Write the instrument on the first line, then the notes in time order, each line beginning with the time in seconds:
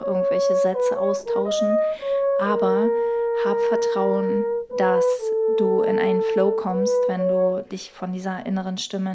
horn
0.00 C#5
0.74 B4
0.94 C#5
1.25 A#4
1.45 D#5
1.99 C#5
2.45 A#4
4.69 B4
5.18 A4
6.69 B4
7.15 C#5